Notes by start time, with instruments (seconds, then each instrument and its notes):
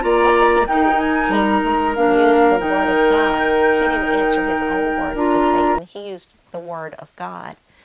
0.00 bassoon A#3, clarinet F4, oboe D5, flute A#5
0.66 bassoon D#4, clarinet D#4, oboe A#4, flute G5
0.99 flute G#5
1.28 bassoon G3, flute A#5
1.64 bassoon G#3
1.95 bassoon A#3, clarinet D4, flute F5
2.58 bassoon D#3, clarinet D#4, flute G5
5.14 bassoon D4, clarinet F4, flute A#5